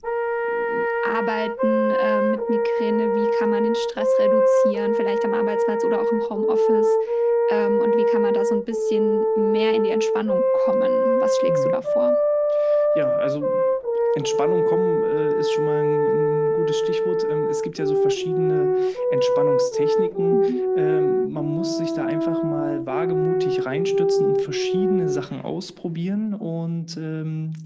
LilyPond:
\new Staff \with { instrumentName = "horn" } { \time 4/4 \tempo 4 = 76 ais'2 c''4 ais'4~ | ais'4 c''4 ais'2 | a'4 ais'2 a'4~ | a'4 c''2 d''4~ |
d''4 c''8 ais'8 a'2~ | a'2~ a'8 g'8 fis'4 | b'4 a'8 g'8 fis'4 e'4~ | e'4 fis'4 g'4 fis'4 | }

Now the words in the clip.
äh, Arbeiten äh, mit Migräne, wie kann man den Stress reduzieren, vielleicht am Arbeitsplatz oder auch im Homeoffice. Ähm, und wie kann man da so ein bisschen mehr in die Entspannung kommen? Was schlägst mhm. du da vor? Ja, also Entspannung kommen äh, ist schon mal ein, ein gutes Stichwort. Ähm, es gibt ja so verschiedene Entspannungstechniken. Mhm. Ähm, man muss sich da einfach mal wagemutig reinstützen und verschiedene Sachen ausprobieren und ähm,